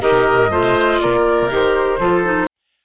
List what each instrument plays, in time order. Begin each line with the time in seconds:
0.00 bassoon D#3, clarinet G4, oboe A#4, flute D#5
0.49 bassoon A3, clarinet F4, oboe C5
1.00 bassoon A#3, oboe A#4, flute D5
1.49 bassoon D#3, clarinet G4, flute C5
1.99 bassoon F3, clarinet F4, oboe A4
2.24 clarinet D#4